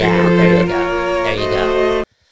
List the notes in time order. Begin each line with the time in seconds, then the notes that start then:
0.00 F3 F4 A4 C5
0.65 A#3 A#4 C#5
1.36 A3 F#4 C5 D#5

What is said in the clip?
yeah, there you go, there you go.